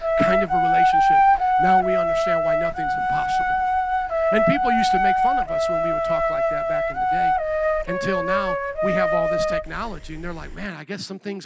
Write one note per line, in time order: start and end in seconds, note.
0.00 0.45 E5
0.48 0.91 F#5
0.91 1.37 G5
1.38 1.81 F#5
1.81 2.72 E5
2.73 4.09 F#5
4.09 4.53 E5
4.53 5.44 F#5
5.46 6.94 E5
6.94 7.37 F#5
7.37 7.83 D#5
7.86 8.74 C#5
8.74 9.64 D#5